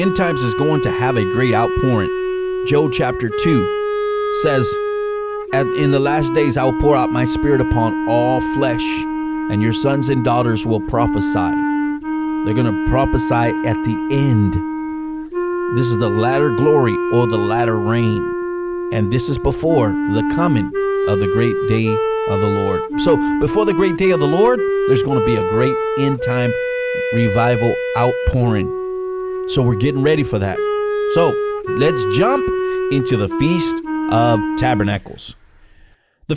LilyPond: \new Staff \with { instrumentName = "clarinet" } { \time 4/4 \tempo 4 = 55 fis'2. gis'4~ | gis'4 fis'8 e'8 dis'2~ | dis'2 d'4 dis'4~ | dis'2 f'2~ |
f'2 d'4 g'4 | a'4 d'8 e'8 fis'8 g'8 a'4 | b'2 fis'2 | gis'4 fis'4. e'8 dis'4 | }